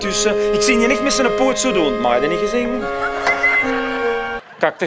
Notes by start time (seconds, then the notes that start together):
0.00 G#3 G#4 C5 D#5
2.78 C#4 C#5 F5
3.60 C4 A#4 G5
4.00 A#3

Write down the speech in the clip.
tussen. Ik zie je niet met zijn poot zo doen. Maar je niet gezien? Kakte